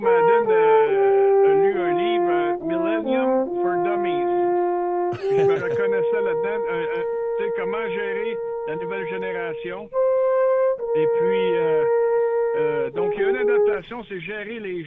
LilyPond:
\new Staff \with { instrumentName = "horn" } { \time 4/4 \tempo 4 = 139 ais'4 a'4 g'2 | f'2 e'4 c'4 | f'1 | g'4 ais'2.~ |
ais'1~ | ais'2. c''4~ | c''4 ais'2.~ | ais'2 gis'8 g'8 gis'4 | }